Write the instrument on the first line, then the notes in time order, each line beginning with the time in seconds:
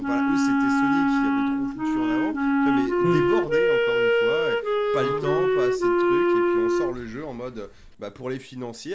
clarinet
0.00 C#4
1.75 D#4
2.32 C#4
2.87 F4
3.47 A#4
4.62 G#4
5.21 F#4
5.78 F4